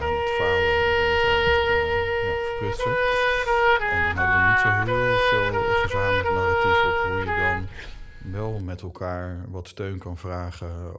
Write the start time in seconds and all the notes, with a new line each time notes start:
0.00 A#4
2.78 B4
3.45 A#4
3.79 G#4
4.16 F#4
4.87 B4
5.52 A#4
5.90 B4
6.24 A#4
7.26 G#4